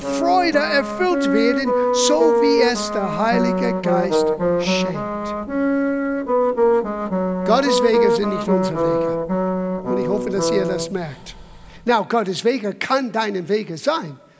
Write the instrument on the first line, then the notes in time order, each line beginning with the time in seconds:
bassoon
0.00 C#3
0.52 G#3
1.09 C#4
1.64 B3
2.17 A#3
2.73 G#3
3.30 F#3
3.83 F3
4.08 D#3
4.38 F3
4.65 F#3
4.93 G#3
5.46 C#4
6.25 B3
6.56 A#3
6.83 G#3
7.09 F#3
7.63 B3
7.91 A#3
8.21 G#3
8.46 F#3
8.72 E3
9.28 F#3
9.82 B2
10.35 E3